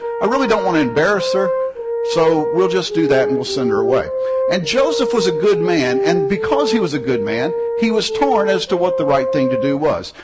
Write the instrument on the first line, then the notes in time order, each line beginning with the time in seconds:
horn
0.00 A#4
1.16 C5
1.75 A#4
2.87 G#4
3.45 G4
4.04 C5
4.62 A#4
5.48 G#4
5.76 G4
6.32 A4
6.92 A#4
8.06 A4
8.67 C5